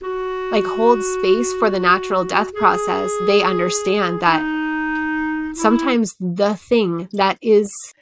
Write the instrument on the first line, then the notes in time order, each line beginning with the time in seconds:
clarinet
0.01 F#4
2.52 G#4
4.26 D#4
5.55 E4